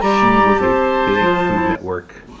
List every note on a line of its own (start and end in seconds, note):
0.00 0.58 G3
0.00 1.18 G4
0.00 0.61 D5
0.00 0.58 A#5
0.58 1.17 C4
0.58 1.75 C5
0.58 1.75 A5
1.19 1.75 F3
1.19 1.50 F4
1.52 1.75 E4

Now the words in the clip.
she was a big Food Network